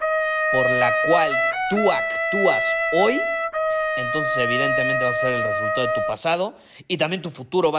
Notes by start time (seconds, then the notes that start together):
0.00 D#5
1.30 E5
1.52 F#5
1.75 E5
3.53 D#5